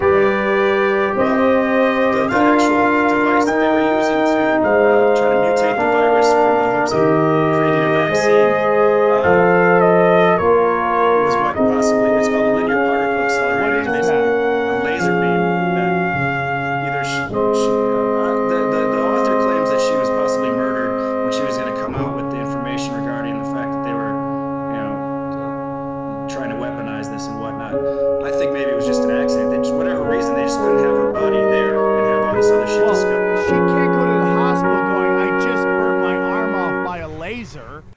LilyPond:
<<
  \new Staff \with { instrumentName = "trumpet" } { \time 4/4 \tempo 4 = 52 d''4 dis''4 f''4 g''4 | f''2 dis''2 | f''8 dis''8 cis''4 dis''4 f''4 | fis''4 f''2 dis''4~ |
dis''2. f''4~ | f''1~ | f''2. dis''8 cis''8 | b'2 ais'2 | }
  \new Staff \with { instrumentName = "horn" } { \time 4/4 b'4 c''4 ais'2 | c''4 ais'2 c''4~ | c''4 ais'4 gis'2 | ais'4 gis'8 fis'8 gis'2~ |
gis'1~ | gis'1 | cis''2~ cis''8 b'8 ais'4 | gis'2 fis'2 | }
  \new Staff \with { instrumentName = "trombone" } { \time 4/4 g'2 f'4 dis'4~ | dis'4 d'4 g'4 gis'4 | a'4 f'4 dis'4 cis'4~ | cis'2. c'4~ |
c'2. cis'4~ | cis'1 | gis'2 cis'4 dis'4~ | dis'4 cis'2. | }
  \new Staff \with { instrumentName = "tuba" } { \time 4/4 g4 c'4 d'4 dis'4 | gis4 ais4 dis4 gis4 | f4 ais4 c'4 cis'4 | ais4 f4 cis4 gis4~ |
gis2. cis4~ | cis1 | cis'4 b4 ais8 gis8 g4 | gis8 fis8 f4 fis2 | }
>>